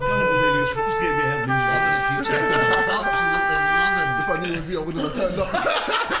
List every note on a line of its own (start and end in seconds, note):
0.00 0.75 B4
0.75 1.48 A4
1.48 2.23 G4
2.24 2.99 A4
3.02 4.52 G4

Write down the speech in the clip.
I can't believe he's just gave me a head me Loving it, Hugh Jackman. Absolutely loving. If I knew it was you, I wouldn't have turned up.